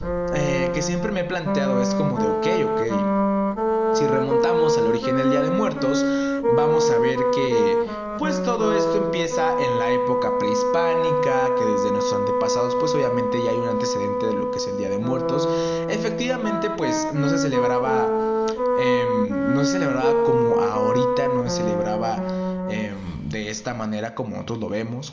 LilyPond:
\new Staff \with { instrumentName = "bassoon" } { \time 4/4 \tempo 4 = 84 f2 g4 a4 | g4 a4 ais4 c'4 | cis'4 ais4 b8 ais8 gis8 fis8 | e4 b2.~ |
b1~ | b4 e2 e'8 dis'8 | cis'8 b8 a4 b4 cis'4 | ais4 b4 f4 fis4 | }